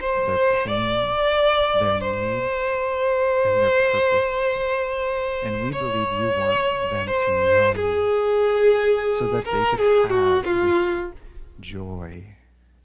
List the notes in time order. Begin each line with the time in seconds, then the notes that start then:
0.00 C5
0.67 D5
2.00 C5
5.72 C#5
7.07 C5
7.75 G#4
9.44 A#4
9.78 G#4
10.09 F#4
10.44 F4